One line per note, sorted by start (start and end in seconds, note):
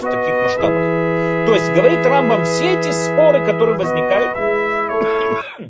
0.00 0.54 B3
0.00 0.55 F#4
0.00 4.90 B4
0.00 0.57 D#5
0.57 3.81 E3
0.57 3.81 G#4
0.57 3.81 E5
3.81 4.35 B3
3.81 4.35 F#4
3.81 4.34 D#5
4.34 4.90 G#3
4.34 5.41 E4
4.34 4.88 E5
4.88 5.41 A3
4.88 5.41 A4
4.88 5.41 C#5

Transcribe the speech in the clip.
в таких масштабах. То есть, говорит Рамбам, все эти споры, которые возникают,